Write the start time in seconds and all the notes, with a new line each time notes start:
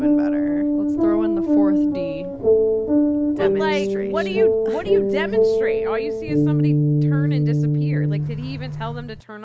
0.00 D4
0.98 E4
1.46 D4
1.90 C#4
2.42 A3
2.87 D4
3.38 G3
4.34 A3
4.85 G3
5.31 A3
6.27 D3